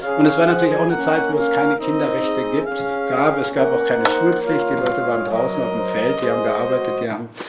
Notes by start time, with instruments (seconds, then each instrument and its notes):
0.00 bassoon C#3, saxophone G#4, horn C#5, clarinet F5
0.44 bassoon F3, horn C5, clarinet F#5
0.70 clarinet G#5
0.89 bassoon A#3, saxophone C#4, horn A#4, clarinet F#5
1.37 clarinet F5
1.76 bassoon C4, saxophone D#4, clarinet D#5
2.21 horn G#4
2.64 saxophone C#4, bassoon C#4, clarinet F5
3.54 bassoon A#3, horn A#4, clarinet F#5
3.97 saxophone D#4, horn C5
4.41 saxophone F4, horn C#5, clarinet F5
4.83 bassoon G#3
5.30 bassoon F#3, saxophone A#4, clarinet D#5
5.75 horn C5
5.98 horn A#4
6.17 bassoon G#3, saxophone G#4, horn C5
6.63 saxophone F#4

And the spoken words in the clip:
Und es war natürlich auch eine Zeit, wo es keine Kinderrechte gibt, gab. Es gab auch keine Schulpflicht. Die Leute waren draußen auf dem Feld, die haben gearbeitet, die haben,